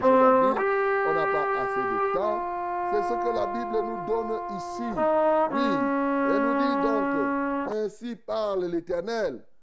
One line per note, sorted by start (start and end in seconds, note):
0.01 0.56 C4
0.57 2.20 G4
2.20 4.95 F4
4.95 5.50 D#4
5.50 7.70 C#4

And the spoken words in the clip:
choses à dire, on n'a pas assez de temps, c'est ce que la Bible nous donne ici. Oui, elle nous dit donc, ainsi parle l'Éternel.